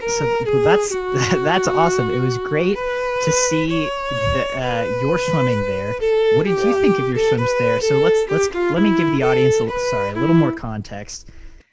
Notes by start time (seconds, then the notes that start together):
0.00 A#4
0.45 G#4
0.90 F#4
2.74 B4
3.69 C#5
4.62 B4
5.99 A4
6.45 G4
7.15 A4
7.37 B4
7.81 A4
8.28 G4
8.53 F4
8.76 E4
9.20 A4
9.68 B4
10.14 E4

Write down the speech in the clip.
So well, that's that's awesome. It was great to see the uh, your swimming there. What did yeah. you think of your swims there? So let's let's let me give the audience a, sorry a little more context